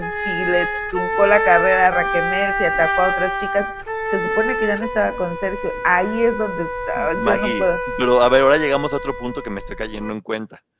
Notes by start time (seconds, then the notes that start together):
0.00 G#4
0.93 A4
1.89 G4
3.86 A4
4.80 B4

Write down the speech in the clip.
si le truncó la carrera a Raquel, si atacó a otras chicas, se supone que ya no estaba con Sergio. Ahí es donde ah, yo Maggie, no puedo. pero a ver, ahora llegamos a otro punto que me estoy cayendo en cuenta.